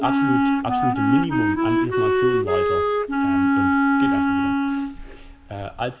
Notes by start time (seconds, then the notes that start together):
0.00 C#4
0.67 B3
0.94 C#4
1.28 D#4
1.55 E4
1.88 F#4
2.44 G#4
3.08 C#4